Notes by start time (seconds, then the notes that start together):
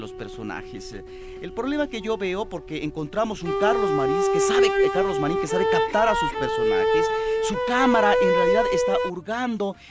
0.00 F#4
3.45 G4
5.48 A4
5.92 A#4
6.33 A4
7.53 B4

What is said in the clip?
los personajes. Eh, El problema que yo veo, porque encontramos un Carlos Marís que sabe, eh, Carlos Marín que sabe captar a sus personajes, su cámara en realidad está hurgando